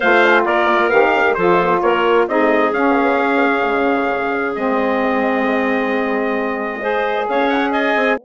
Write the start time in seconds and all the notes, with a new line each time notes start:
0.00 A3 F4 C5 F5
0.44 A#3 A#4 D5
0.90 D#3 G4 F5
1.34 F3 F4 A4 C5
1.81 A#3 A#4 C#5
2.27 C4 D#4 G#4 D#5
2.72 C#4 F5
3.67 C#3
4.55 G#3 C4 D#5
6.81 G#4 C5
7.28 C#4 C#5 F5
7.49 F#5
7.71 D#5 G#5
7.95 C4